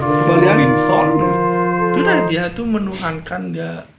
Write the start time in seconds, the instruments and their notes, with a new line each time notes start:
0.00 tuba D3, trombone F4, horn A#4, trumpet D5
0.61 tuba D#3
1.20 tuba F3, trumpet C5
1.77 horn A4
2.05 trombone D#4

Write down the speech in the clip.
Robinson dulu. itu dah dia tuh menuhankan dia